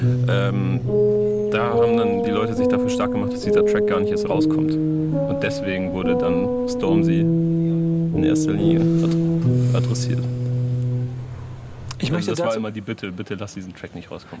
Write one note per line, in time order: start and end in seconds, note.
0.00 0.86 B2
0.86 1.71 G#3
1.71 2.56 A#3
2.56 3.42 B3
3.44 4.29 G#3
4.30 5.11 D#3
5.11 5.97 C#4
6.02 6.85 B3
6.85 8.13 E3
8.14 8.57 D#3
8.59 9.43 E3
9.43 11.14 B2